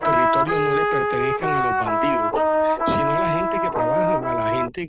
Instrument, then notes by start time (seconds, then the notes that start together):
trombone
0.01 E4
0.47 G#4
1.41 F#4
1.86 E4
2.35 D#4
2.79 E4
3.77 D#4
4.22 E4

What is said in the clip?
territorios no le pertenezcan a los bandidos, sino a la gente que trabaja, a la gente